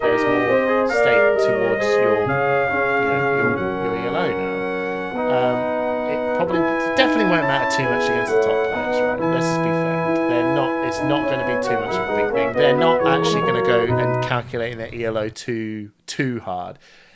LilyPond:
<<
  \new Staff \with { instrumentName = "trumpet" } { \time 4/4 \tempo 4 = 134 dis''2 f''4 dis''4~ | dis''4 f''2. | fis''1~ | fis''2~ fis''8 gis''4.~ |
gis''8 a''4 gis''4 fis''4.~ | fis''8 gis''2.~ gis''8~ | gis''2 fis''4. e''8 | dis''8 e''8 cis''2 b'4 | }
  \new Staff \with { instrumentName = "horn" } { \time 4/4 ais'4 c''4 d''4 dis''8 cis''8 | c''4 cis''4 gis'2 | ais'2.~ ais'8 b'8~ | b'1~ |
b'8 cis''4 gis'4 cis''4 b'8~ | b'1~ | b'4 cis''4. ais'8 b'8 cis''8 | fis'4 gis'4 fis'2 | }
  \new Staff \with { instrumentName = "trombone" } { \time 4/4 g'4. gis'8 ais'2 | gis'2 cis'2~ | cis'2.~ cis'8 dis'8~ | dis'2~ dis'8 e'4.~ |
e'2.~ e'8 dis'8~ | dis'8 e'2.~ e'8~ | e'2 fis'8 e'8 dis'8 cis'8 | b4. ais16 gis16 ais4 dis'4 | }
  \new Staff \with { instrumentName = "tuba" } { \time 4/4 dis'8 d'8 c'4 ais8 gis8 g4 | gis4 cis4 cis'4 cis4 | fis2.~ fis8 b8~ | b2~ b8 e'4 dis'8~ |
dis'8 cis'4 b4 a4 b8~ | b8 e2 e'4.~ | e'8 dis'8 cis'8 b8 ais8 fis8 gis8 ais8 | b4 e4 fis4 b,4 | }
>>